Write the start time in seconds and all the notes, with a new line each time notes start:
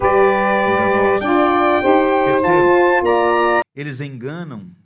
0.00 G3 G4 B4 D5
1.20 D4 F4 D5 G5
1.81 D#4 G4 C5
2.41 F4 A5
3.02 A#3 D5 A#5